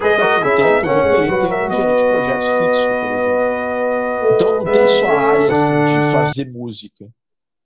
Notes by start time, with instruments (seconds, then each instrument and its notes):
0.00 tuba G#3, trombone G#4, horn B4, trumpet D#5
0.20 trombone F#4, horn A#4
0.41 tuba C#4, trombone E4, horn G#4, trumpet E5
0.61 tuba B3, trombone D#4
0.83 tuba A#3, trombone C#4, horn C#5, trumpet F#5
1.02 tuba G#3
1.27 tuba F#3, trombone F#4, horn B4
1.49 horn A#4, trumpet E5
1.69 tuba B3, horn B4, trumpet D#5
4.21 tuba A3
4.65 tuba G#3, trombone B3, trumpet E5
5.05 tuba A3, trombone C#4, horn A4
5.48 tuba D3, trombone D4, trumpet F#5